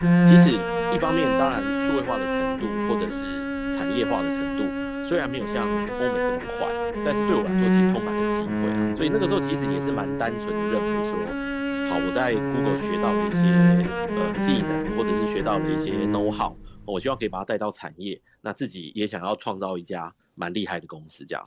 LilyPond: \new Staff \with { instrumentName = "cello" } { \time 4/4 \tempo 4 = 117 f4 ais4 c'4 cis'4 | c'4 gis4 cis'2~ | cis'2~ cis'8 gis4 b8~ | b8 ais4 gis4 fis4 gis8~ |
gis8 gis,4 cis2~ cis8 | gis2 cis'2 | cis4 gis4 f4 ais8 gis8 | g8 dis8 gis4 dis4 gis,4 | }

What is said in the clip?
其实一方面，当然数位化的程度，或者是产业化的程度，虽然没有像欧美这么快，但是对我来说，其实充满了机会啊。所以那个时候，其实也是蛮单纯的认为说，好，我在 Google 学到了一些呃技能，或者是学到了一些 know how，我希望可以把它带到产业，那自己也想要创造一家蛮厉害的公司，这样。